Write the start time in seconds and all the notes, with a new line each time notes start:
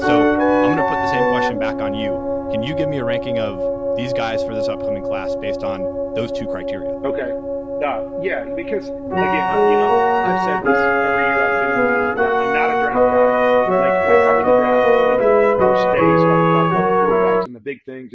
0.00 D4 F#4 A4 F#5
0.37 B4 G#5
0.75 C#4 C#5 A5
1.13 B3
1.52 C#4 F4 G#5
9.10 F#3 F#4 A#5
9.50 G#3
9.88 A#3
10.24 F#3
10.64 C#4 G#4 F5
11.75 B3
12.15 A#3 F#4 F#5
12.91 B3 B4 D#5
13.65 F#3 C#5 E5
14.06 A#3
14.43 B3 B4 D#5
14.82 A#3
15.18 G#3 E4 E5
15.58 F#3 F#4 D#5
15.96 E3 G#4 C#5
16.70 F#3 F#4 A#4
17.10 E4